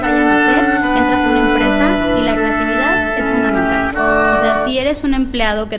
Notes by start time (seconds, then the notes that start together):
0.00 D4 A4 F#5
0.44 C#4
0.81 B3 B4
1.23 A3
1.59 G3 E5
1.98 E3
2.34 A3 A4
3.15 A2 C#4
3.54 G4
3.90 D3 A3 F#4 D5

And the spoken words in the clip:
vayan a hacer, entras a una empresa y la creatividad es fundamental. O sea, si eres un empleado que